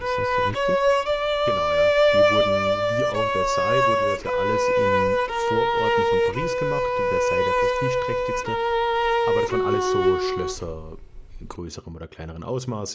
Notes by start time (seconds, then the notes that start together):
0.00 B4
0.54 C#5
1.05 D5
3.14 C#5
4.25 B4
5.28 A#4
6.33 B4
8.44 A#4
9.49 F#4